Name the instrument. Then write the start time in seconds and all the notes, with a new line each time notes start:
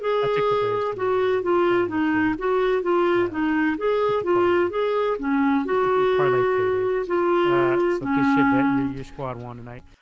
clarinet
0.00 G#4
0.96 F#4
1.42 F4
1.87 D#4
2.38 F#4
2.82 F4
3.29 D#4
3.77 G#4
4.23 F4
4.70 G#4
5.18 C#4
5.65 F#4
7.07 F4
8.00 C#4